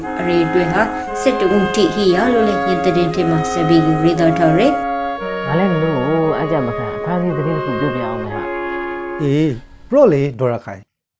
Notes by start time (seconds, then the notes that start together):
0.00 C4 D#4 G#4 F#5
1.05 G#3 G#4 C5
2.06 C#4 C#5 F5
3.10 C4 D#5 F#5
4.13 C#4 C#5 F5
5.17 F#3 A#4 D#5
6.22 G#3 G#4
7.26 F#4 C5
8.27 C#3 F4 G#4 C#5